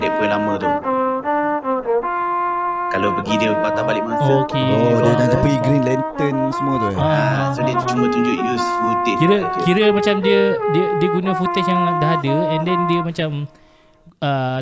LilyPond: \new Staff \with { instrumentName = "trombone" } { \time 4/4 \tempo 4 = 147 dis'4. d'8 c'4 d'4 | c'8 ais8 f'2. | dis'2 d'4 dis'4~ | dis'2. cis'8 dis'8 |
f'4 dis'4 cis'8 dis'8 f'16 fis'16 gis'8~ | gis'8 fis'8 f'2 fis'4 | gis'4 ais'4 gis'4. fis'8 | f'2 dis'4 f'4 | }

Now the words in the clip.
Deadpool yang lama tu. Kalau pergi dia patah balik masa. Oh, dia faham, nanti faham, pergi faham. Green Lantern semua tu eh. Ah, Ah, so dia cuma tunjuk use footage. Kira saja. kira macam dia dia dia guna footage yang dah ada and then dia macam uh,